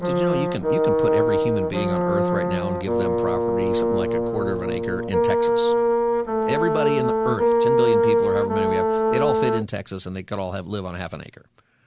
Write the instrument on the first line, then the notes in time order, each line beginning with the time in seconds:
bassoon
0.00 F3
0.62 D#3
1.71 F3
2.84 A#2
5.11 A#3
6.25 A3
7.37 A#3
8.48 A3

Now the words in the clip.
did you know you can you can put every human being on earth right now and give them property something like a quarter of an acre in texas Everybody in the earth, 10 billion people or however many we have, they'd all fit in Texas and they could all have live on half an acre.